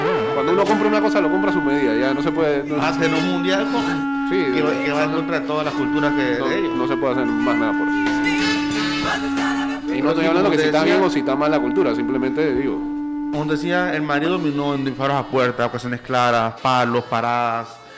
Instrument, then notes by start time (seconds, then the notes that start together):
clarinet
0.00 A4
0.64 D4
2.69 C#4
5.71 D4
6.39 E4
7.08 D4
9.11 C#4
9.78 D4